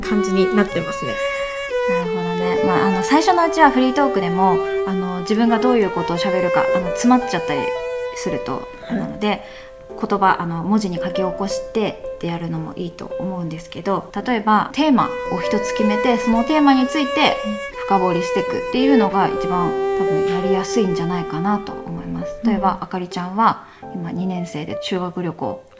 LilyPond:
\new Staff \with { instrumentName = "violin" } { \time 4/4 \tempo 4 = 88 fis'4 cis''4. b'8 a'4~ | a'4 g'2. | gis'8 ais'8 c''4 b'2~ | b'4 c''2.~ |
c''1~ | c''2 b'2 | cis''2 b'4. a'8 | g'1 | }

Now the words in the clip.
感じになってますね。なるほどね、まあ、あの最初のうちはフリートークでもあの自分がどういうことを喋るかあの詰まっちゃったりすると、はいなので言葉あの文字に書き起こしてってやるのもいいと思うんですけど例えばテーマを一つ決めてそのテーマについて深掘りしていくっていうのが一番多分やりやすいんじゃないかなと思います。例えば、うん。あかりちゃんは今2年生で修学旅行